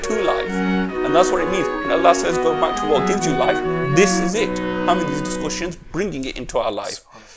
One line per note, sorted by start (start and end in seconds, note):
0.00 0.45 A#3
0.00 0.47 F#4
0.00 0.90 A#4
0.00 0.46 C#5
0.46 0.90 F#3
0.46 0.91 C#4
0.46 0.88 F#5
0.88 1.80 B3
0.88 1.37 D#4
0.88 1.35 F#4
0.88 1.33 D#5
1.37 1.59 F4
1.37 1.82 G#4
1.37 2.28 C#5
1.59 1.70 F#4
1.70 1.81 D#4
1.82 2.26 A#3
1.82 2.29 C#4
1.82 2.74 F#4
2.26 2.47 B3
2.26 3.88 B3
2.26 2.94 D#5
2.47 2.69 A#3
2.73 2.94 G#3
2.73 3.17 G#4
2.94 3.17 F#3
2.94 3.16 E5
3.17 3.40 E3
3.17 4.08 F#4
3.17 3.63 F#5
3.43 3.65 D#3
3.63 3.88 E3
3.63 4.31 C#5
3.88 4.33 F#3
3.88 4.34 A#3
4.09 4.32 E4
4.32 5.70 B2
4.32 5.70 F#3
4.32 5.69 D#4
4.32 5.70 B4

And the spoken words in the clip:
To life. Yeah. And that's what it means. When Allah says, go back to what gives you life, this is it. Having these discussions, bringing it into our life.